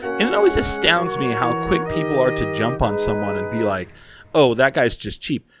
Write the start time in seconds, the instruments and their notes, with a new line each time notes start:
0.00 tuba A#3, trombone C#4, horn F#4, trumpet F#5
0.47 tuba G#3, horn G#4
0.95 tuba F#3, trombone F#4, horn A#4, trumpet C#5
1.39 tuba E3
1.85 tuba D#3, trombone G4, trumpet D#5
2.80 tuba G#3, trombone D#4, horn G#4, trumpet B4